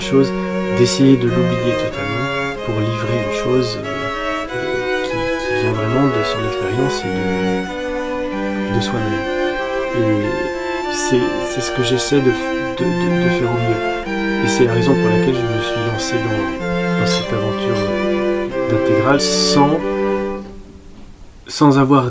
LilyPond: <<
  \new Staff \with { instrumentName = "violin" } { \time 4/4 \tempo 4 = 94 cis''2 dis''4 f''4 | dis''2 e''4 fis''4 | gis''4 e''4 fis''2~ | fis''4 g''2. |
a''2 g''2 | a''8 g''8 f''4 g''4 a''4 | g''2 f''4 d''4~ | d''4 c''4 d''4 b'4 | }
  \new Staff \with { instrumentName = "violin" } { \time 4/4 ais'2 c''4 cis''4 | c''2 cis''4 b'4~ | b'4 cis''4. b'8 ais'4 | b'2 c''2~ |
c''4 d''2 c''4~ | c''2 ais'4 a'4 | d''4 c''2. | b'4 g'4 a'4 g'4 | }
  \new Staff \with { instrumentName = "viola" } { \time 4/4 fis'2. gis'4~ | gis'2. fis'4 | e'8 fis'8 gis'4 fis'4 cis'4 | d'2 e'8 f'8 g'8 e'8 |
f'2. e'4 | f'2 e'4 f'4~ | f'4 e'4 a'4 g'4 | f'4 e'4 d'2 | }
  \new Staff \with { instrumentName = "cello" } { \time 4/4 fis2 f8 dis8 cis4 | gis2 cis'8 dis'8 e'8 dis'8 | e'8 dis'8 cis'8 b8 ais8 gis8 fis4 | b4 g4 c'8 d'8 e'8 c'8 |
f'8 e'8 d'8 c'8 ais4 c'4 | f4 a4 g4 f4 | ais4 c'4 f4 g4~ | g4 c4 fis4 g4 | }
>>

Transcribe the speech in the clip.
chose, d'essayer de l'oublier totalement pour livrer une chose euh, euh, qui, vient vraiment de son expérience et de, soi-même. Et c'est ce que j'essaie de, faire au mieux. Et c'est la raison pour laquelle je me suis lancé dans, cette aventure d'intégrale sans avoir